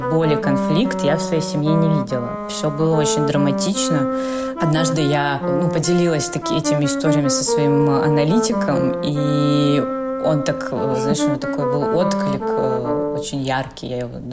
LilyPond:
\new Staff \with { instrumentName = "bassoon" } { \time 4/4 \tempo 4 = 145 b8 a8 g4 fis2 | g4 gis2 a4 | g4 c'2 e'8 c'8 | f'4 f4 f'4. e'8 |
d'8 cis'8 d'8 c'8 ais2 | a8 g8 f4 c'2~ | c'2 a4 d'8 cis'8 | b8 a8 g4 a4 d4 | }